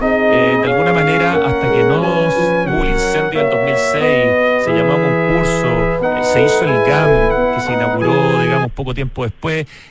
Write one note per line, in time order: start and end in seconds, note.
0.00 0.64 C4
0.00 0.67 D#4
0.00 1.32 G#4
0.00 0.66 D#5
0.64 1.31 C#4
0.64 3.32 C#4
0.64 1.32 F5
1.32 1.66 A#3
1.32 1.98 A#4
1.32 1.98 F#5
1.67 2.00 G#3
2.00 2.33 F#3
2.00 2.68 B4
2.00 2.67 G#5
2.37 2.68 F3
2.67 3.33 F#3
2.67 3.34 A#4
2.67 3.33 F#5
3.32 4.00 A#3
3.32 4.66 F#4
3.32 4.00 C#5
3.32 4.01 E5
4.00 4.65 B3
4.00 8.65 B4
4.00 4.66 D#5
4.65 5.99 E3
4.65 5.99 G#4
4.65 5.99 E5
6.00 6.33 B3
6.00 6.65 D#4
6.00 6.66 F#5
6.34 6.67 A3
6.65 7.00 G#3
6.65 7.65 E4
6.65 7.30 G#5
7.03 7.35 A3
7.30 8.00 B3
7.30 7.97 F#5
7.69 8.01 D#4
8.00 8.65 E3
8.00 8.65 G#4
8.00 8.65 G#5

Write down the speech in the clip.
eh, de alguna manera, hasta que no hubo el incendio del 2006, se llamó a concurso, eh, se hizo el GAM, que se inauguró, digamos, poco tiempo después.